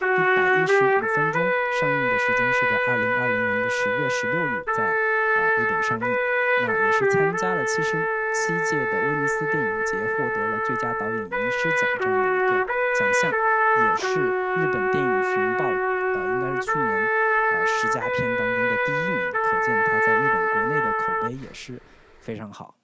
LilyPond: \new Staff \with { instrumentName = "trumpet" } { \time 4/4 \tempo 4 = 90 fis'4 g'8 a'8 b'2~ | b'2. a'4~ | a'4 b'4 a'8 g'8 a'4~ | a'1~ |
a'4 b'4 fis'4 b'4 | a'4 fis'2.~ | fis'4 a'2 b'4~ | b'4 a'2. | }